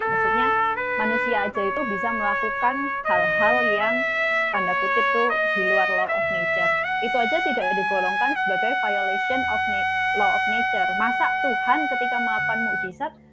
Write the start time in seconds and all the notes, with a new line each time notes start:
0.00 A4
0.76 B4
1.54 C#5
3.04 D#5
3.80 E5
4.53 C#5
5.29 D#5
6.08 E5
6.84 F#5
7.60 G#5
8.35 F#5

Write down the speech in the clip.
Maksudnya manusia aja itu bisa melakukan hal-hal yang tanda kutip tuh di luar law of nature. Itu aja tidak digolongkan sebagai violation of law of nature. Masa Tuhan ketika melakukan mukjizat